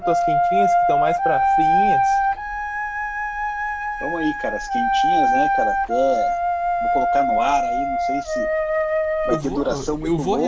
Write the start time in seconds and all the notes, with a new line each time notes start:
0.00 F5
1.17 G5
2.35 G#5
4.69 G5
5.88 F5
8.24 D#5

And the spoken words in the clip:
tuas quentinhas que estão mais para friinhas. Vamos aí, cara, as quentinhas, né, cara? Até vou colocar no ar aí, não sei se vai eu ter vou, duração muito eu vou longa,